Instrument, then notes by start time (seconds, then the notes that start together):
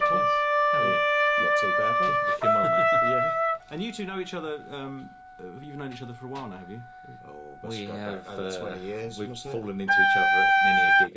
trumpet
0.00 D5
2.41 E5
3.58 F#5
9.87 G5